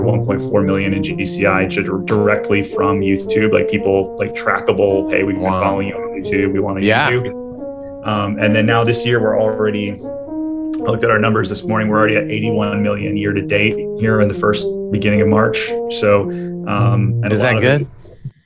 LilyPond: \new Staff \with { instrumentName = "tuba" } { \time 4/4 \tempo 4 = 111 ais,8 c8 d8 dis8 f2 | ais4 a8 g8 a4 ais4~ | ais4 dis'4 cis'8 b8 ais8 gis8 | fis4 b4 cis'4. d'8 |
ais4 b4. cis'8 dis'4 | ais8 gis8 fis8 f8 dis4 ais4 | dis4 gis4 g8 f8 g4 | a4 ais4 f4 ais,4 | }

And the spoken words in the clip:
1.4 million in GCI directly from YouTube. Like people like trackable. Hey, we've wow. been following you on YouTube. We want to yeah. use you. Um, and then now this year we're already. I looked at our numbers this morning. We're already at 81 million year to date here in the first beginning of March. So um, and is that good? It,